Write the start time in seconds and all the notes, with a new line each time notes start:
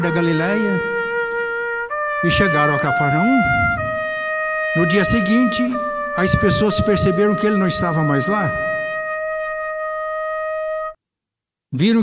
0.00 A#4
1.89 D5
2.86 F5
3.77 D#5
5.71 D5
6.69 D#5